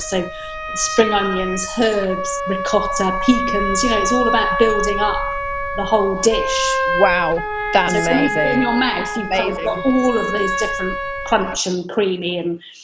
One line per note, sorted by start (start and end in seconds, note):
0.00 2.07 D#5
2.07 6.28 C#5
6.30 7.35 C5
7.35 9.45 G#4
9.47 11.56 C#5